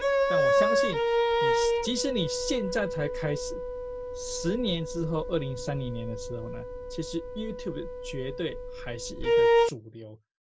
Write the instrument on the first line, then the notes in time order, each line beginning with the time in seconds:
violin
0.00 C#5
0.92 A#4
1.84 B4
9.23 A#4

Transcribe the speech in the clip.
但我相信你，即使你现在才开始，十年之后，二零三零年的时候呢？其实 YouTube 绝对还是一个主流